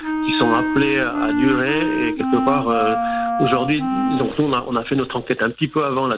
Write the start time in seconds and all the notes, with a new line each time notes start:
0.00 D#4
1.09 D4
1.62 D#4
2.15 C4
2.66 A#3
3.76 C4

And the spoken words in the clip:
qui sont appelés à, durer et quelque part aujourd'hui, donc nous on a, on a fait notre enquête un petit peu avant la